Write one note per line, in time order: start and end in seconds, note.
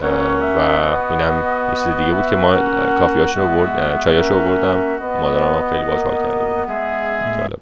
0.00 0.82 A#3
0.00 0.81 C#4
0.00 6.67 F#4
0.00 0.40 C#5
0.40 0.82 E5
0.81 2.47 B3
0.81 2.48 B3
0.81 2.07 D#5
2.10 2.50 E5
2.47 3.34 A#3
2.47 3.30 C#4
2.47 3.33 F#5
3.34 4.16 G#3
3.34 4.16 B3
3.34 4.99 E5
4.16 4.99 A#3
4.16 4.99 C#4
4.99 5.82 B3
4.99 7.48 B3
4.99 6.65 D#5
5.85 6.67 A#3
6.66 7.48 G#3
6.66 7.48 G#4
6.66 7.48 E5